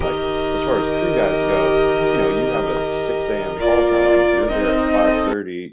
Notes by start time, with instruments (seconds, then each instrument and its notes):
0.00 cello D#3, viola G4, violin A#4 D#5
3.59 cello A#3, viola F4, violin D5
4.48 cello C4, viola D#4, violin D#5
4.92 violin A4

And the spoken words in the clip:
Like as far as crew guys go, you know, you have a 6 a.m. call time. You're there at 5:30.